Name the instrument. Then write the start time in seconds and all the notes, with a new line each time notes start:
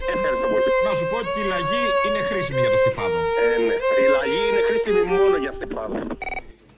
violin
0.00 C5
1.23 C#5
2.51 C5
2.97 A#4
3.80 C5
4.21 A#4
4.86 G#4
5.09 G4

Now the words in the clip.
Ευχαριστώ πολύ. Να σου πω ότι η λαγή είναι χρήσιμη για το στιφάδο. Ε, ναι. Η λαγή είναι χρήσιμη μόνο για αυτή τη φάδα.